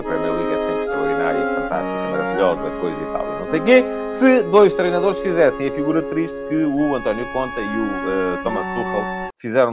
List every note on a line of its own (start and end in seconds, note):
0.00 0.88 C4
0.00 0.85 D#4
0.00 1.69 G#4
0.00 0.86 D#5
0.86 1.28 C#4
0.86 1.71 C#4
0.86 1.70 F5
1.28 1.70 C4
1.69 2.53 F#3
1.69 3.42 C#4
1.69 2.54 A#4
1.69 2.13 D#5
2.13 2.33 F5
2.33 2.54 F#5
2.53 4.22 G#3
2.53 6.77 G#4
2.53 4.24 D#5
3.43 4.24 C4
4.23 7.61 C#3
4.23 8.46 F4
4.23 6.76 C#5
6.76 9.30 C#5
6.76 8.45 G#5
7.63 8.44 C#4
8.44 9.28 F#3
8.44 9.30 F#4
8.44 9.30 A5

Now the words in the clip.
a Premier League é sempre extraordinária, fantástica, maravilhosa, coisa e tal, e não sei o quê, se dois treinadores fizessem a figura triste que o António Conta e o uh, Thomas Tuchel fizeram